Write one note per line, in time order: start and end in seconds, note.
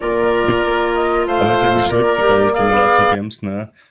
0.00 0.64 A#2
0.00 2.19 F4
0.00 1.27 A#4
0.00 0.94 D5
0.64 1.26 A#3
0.94 1.25 D#5
1.26 1.89 A3
1.26 1.88 C5
1.26 1.90 F5
1.88 2.69 A#3
1.88 2.51 A#4
1.88 2.53 D5
2.19 2.51 G4
2.53 3.15 G#4
2.53 3.15 D5
2.53 3.15 F5
2.71 3.15 B3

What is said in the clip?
Aber ist eigentlich also- schon witzig an den Simulator-Games, ne?